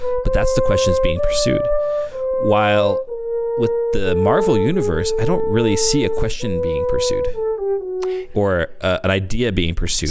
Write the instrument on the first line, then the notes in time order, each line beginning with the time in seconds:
horn
0.00 B4
0.24 C5
1.15 D5
2.12 C5
3.08 A#4
4.02 A4
4.72 G#4
4.92 A4
6.40 B4
7.34 A4
7.57 G4
7.79 F#4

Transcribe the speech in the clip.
But that's the question that's being pursued. While with the Marvel universe, I don't really see a question being pursued or uh, an idea being pursued.